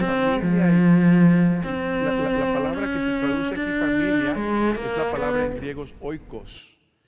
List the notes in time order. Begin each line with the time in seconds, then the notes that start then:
0.00 C4
0.42 F3
1.63 C4
2.73 C#4
3.55 D4
4.35 G#3
4.75 A#3
5.16 B3